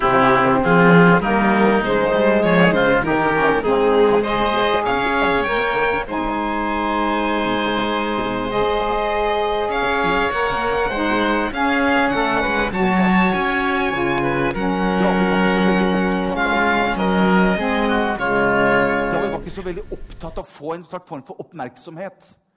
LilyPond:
<<
  \new Staff \with { instrumentName = "violin" } { \time 4/4 \tempo 4 = 99 g'4 gis'4 ais'4 c''4 | cis''8 c''8 ais'4 gis'4 dis''4 | f''4 g''4 gis''2~ | gis''2 dis''2 |
f''4 fis''2 f''4 | fis''4 a''4 gis''2 | fis''2. f''4 | dis''2 cis''2 | }
  \new Staff \with { instrumentName = "oboe" } { \time 4/4 e'4 f'4 dis'2 | gis'8 f'8 g'4 dis'4 c''4 | cis''2 c''2~ | c''1 |
cis''2 c''4 gis'4 | a'8 b'8 cis''2~ cis''8 b'8 | ais'2. f'4 | ais'4 gis'8 fis'8 f'2 | }
  \new Staff \with { instrumentName = "saxophone" } { \time 4/4 c'2 ais4 gis4~ | gis4 dis'8 cis'8 c'4 gis'4~ | gis'4 ais'4 dis'2~ | dis'2 gis'2~ |
gis'4 ais'4 dis'4 cis'4~ | cis'4 fis'2 f'4 | cis'1~ | cis'4 c'4 gis2 | }
  \new Staff \with { instrumentName = "cello" } { \time 4/4 c4 f4 g4 gis8 g8 | f8 cis8 dis4 gis2 | cis'4 ais4 gis2~ | gis1 |
cis'4 ais4 gis4 cis'4 | a8 gis8 fis4 cis'4 cis4 | fis2. gis4 | fis4 gis4 cis2 | }
>>